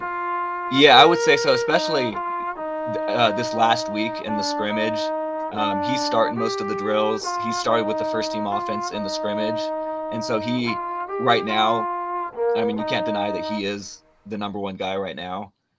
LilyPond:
\new Staff \with { instrumentName = "trombone" } { \time 4/4 \tempo 4 = 141 f'2 ais'2 | dis'4 f'4 dis'2~ | dis'2 d'4 dis'4~ | dis'4 d'2 g'4~ |
g'4 f'4 dis'2 | f'4 dis'2.~ | dis'4 f'4 g'4 f'4~ | f'4 ais4 dis'2 | }